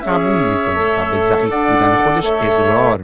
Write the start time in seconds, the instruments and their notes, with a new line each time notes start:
0.00 bassoon C#4, clarinet G#4, oboe C#5, flute E5
0.73 bassoon A3, clarinet A4
1.49 bassoon D4, oboe D5, flute F#5
2.21 bassoon A3, oboe C#5, flute E5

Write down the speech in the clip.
قبول می‌کنه و به ضعیف بودن خودش اقرار